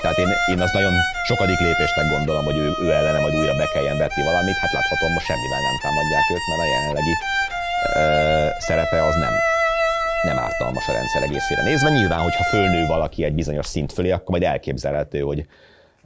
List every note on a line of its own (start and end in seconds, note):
0.00 0.25 D#5
0.25 0.54 F5
0.57 1.13 F#5
1.13 2.26 F5
2.27 4.10 D#5
4.10 5.23 G5
5.23 5.80 A#5
5.80 6.35 A5
6.35 6.92 A#5
6.96 7.21 A5
7.21 7.49 G5
7.50 8.61 F5
8.61 10.73 E5
10.73 11.30 A5
11.33 12.17 G5
12.17 13.02 F5